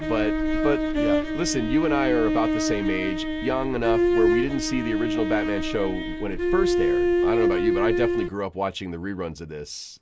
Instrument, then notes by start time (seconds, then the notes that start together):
viola
0.00 D#4
0.94 D4
1.23 D#4
3.82 F4
4.48 D#4
6.37 F4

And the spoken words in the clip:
But but yeah. listen, you and I are about the same age, young enough where we didn't see the original Batman show when it first aired. I don't know about you, but I definitely grew up watching the reruns of this.